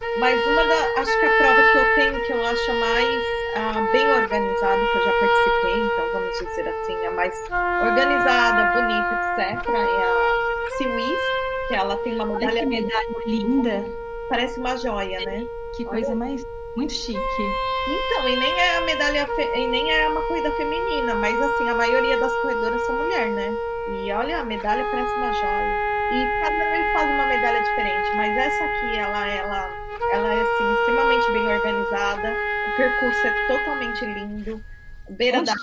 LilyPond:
\new Staff \with { instrumentName = "oboe" } { \time 4/4 \tempo 4 = 56 ais'4 a'4 ais'4. a'8 | ais'2 a'4 f'4~ | f'4 ais'4 c''4 ais'4~ | ais'1 |
c''2 ais'2~ | ais'2. gis'4~ | gis'1 | ais'2 gis'2 | }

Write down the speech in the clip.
Mas uma da, acho que a prova que eu tenho que eu acho a mais uh, bem organizada que eu já participei, então vamos dizer assim, a mais organizada, bonita, etc. É a Siwis, que ela tem uma medalha, que medalha linda, parece uma joia, né? Que coisa Olha. mais muito chique. Então, e nem é a medalha, e nem é uma corrida feminina, mas assim, a maioria das corredoras são mulher, né? E olha, a medalha parece uma joia. E cada vez faz uma medalha diferente, mas essa aqui, ela, ela, ela é assim, extremamente bem organizada. O percurso é totalmente lindo. Beira Onde da